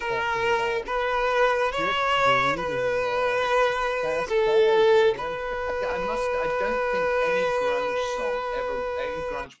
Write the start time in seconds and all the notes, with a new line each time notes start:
0.00 A#4
0.86 B4
1.72 C#5
2.56 B4
4.29 A4
5.17 B4